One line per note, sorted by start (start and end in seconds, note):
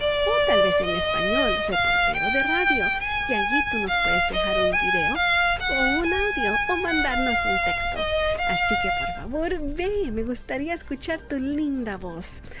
0.00 0.83 D5
0.83 1.69 D#5
1.71 2.13 F5
2.13 3.00 G5
3.00 3.86 G#5
3.87 4.30 F5
4.32 4.72 D#5
4.72 5.15 G#5
5.15 5.58 F5
5.59 6.02 F#5
6.03 6.87 G#5
6.87 7.09 F#5
7.10 7.96 F5
7.96 8.37 D#5
8.37 9.24 F5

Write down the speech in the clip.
o tal vez en español reportero de radio y allí tú nos puedes dejar un video o un audio o mandarnos un texto. Así que por favor, ve, me gustaría escuchar tu linda voz.